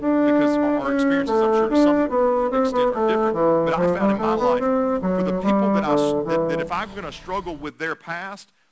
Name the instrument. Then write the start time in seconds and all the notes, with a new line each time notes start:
bassoon
0.00 D4
0.82 C#4
1.26 A3
1.68 D4
2.09 B3
2.50 C4
2.71 B3
2.94 A3
3.33 E3
3.76 F3
3.98 G3
4.17 A3
4.37 B3
4.58 C4
5.02 F#3
5.42 G3
5.85 D3
6.24 E3